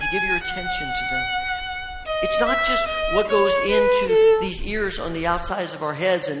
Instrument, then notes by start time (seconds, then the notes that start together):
violin
0.00 G#5
0.40 F#5
2.05 D#5
2.46 E5
2.86 D#5
3.28 C#5
3.68 B4
4.07 A4